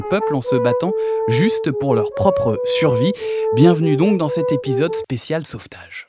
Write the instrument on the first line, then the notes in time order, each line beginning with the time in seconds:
horn
0.00 G#4
0.19 A4
0.44 B4
0.84 A4
1.69 G#4
2.11 C#5
2.53 B4
3.18 A4
3.80 G4
3.99 A4
4.24 B4
4.63 G4
4.86 A4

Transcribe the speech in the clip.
peuple en se battant juste pour leur propre survie. Bienvenue donc dans cet épisode spécial sauvetage.